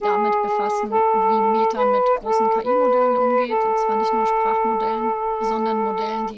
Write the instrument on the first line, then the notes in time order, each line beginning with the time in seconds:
saxophone
0.00 G#4
0.89 A4
1.75 B4
2.23 A4
2.63 B4
3.48 A4